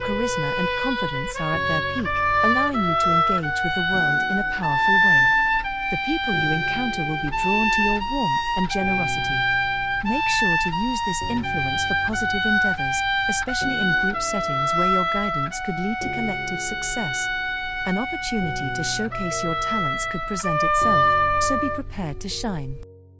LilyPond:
\new Staff \with { instrumentName = "oboe" } { \time 4/4 \tempo 4 = 88 b'2 cis''4 d''4 | e''4 fis''4.~ fis''16 a''4~ a''16~ | a''16 g''2~ g''8 a''4 ais''16~ | ais''8. g''2 a''4 ais''16~ |
ais''8. g''4 fis''4 g''4 fis''16~ | fis''8. e''2 fis''4~ fis''16~ | fis''1 | e''2 d''2 | }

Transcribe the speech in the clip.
charisma and confidence are at their peak, allowing you to engage with the world in a powerful way. The people you encounter will be drawn to your warmth and generosity. Make sure to use this influence for positive endeavors, especially in group settings where your guidance could lead to collective success. An opportunity to showcase your talents could present itself, so be prepared to shine.